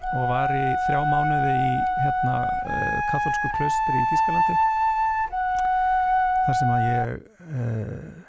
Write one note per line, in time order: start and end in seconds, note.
0.00 2.64 F#5
2.64 3.52 G#5
3.52 5.29 A5
5.29 7.05 F#5